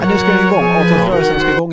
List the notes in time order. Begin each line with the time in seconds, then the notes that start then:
0.00 F#3 A#4 C#5 F#5
0.52 F3 G#4 G#5
0.80 B4
1.09 D#3 F#4 A#4 F#5
1.39 C5